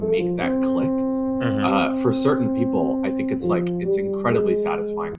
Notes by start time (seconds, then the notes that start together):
0.00 A3
0.18 F3
0.40 C4
3.42 F3
3.84 G3
4.26 G#3